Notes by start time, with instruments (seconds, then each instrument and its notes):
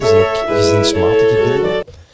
0.00 tuba A3, viola A4, violin C#5, clarinet E5
0.46 tuba G#3, viola E4, violin B4
0.92 tuba A3, violin A4, clarinet C#5
1.35 tuba G#3, viola F#4
1.60 tuba F#3, clarinet D5